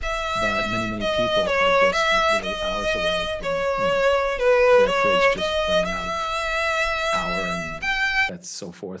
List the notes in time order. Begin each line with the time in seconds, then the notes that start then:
0.02 E5
1.00 D#5
1.46 C#5
1.92 E5
2.42 D#5
3.43 C#5
4.38 B4
4.86 C#5
5.37 D#5
5.85 E5
7.81 G5